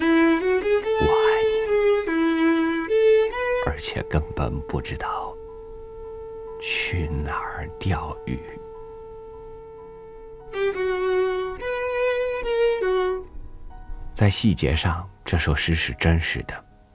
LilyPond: \new Staff \with { instrumentName = "violin" } { \time 4/4 \tempo 4 = 145 e'4 fis'8 gis'8 a'2 | gis'4 e'2 a'4 | b'4 a'2.~ | a'1~ |
a'1~ | a'1~ | a'4. g'8 fis'2 | b'2 ais'4 fis'4 | }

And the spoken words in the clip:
我爱你，而且根本不知道去哪儿钓鱼。在细节上，这首诗是真实的，